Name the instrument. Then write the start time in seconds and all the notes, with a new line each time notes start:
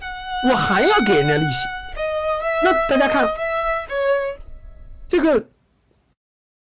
violin
0.00 F#5
1.96 D#5
2.42 E5
2.90 D#5
3.37 E5
3.88 C#5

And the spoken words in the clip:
我还要给人家利息。那大家看，这个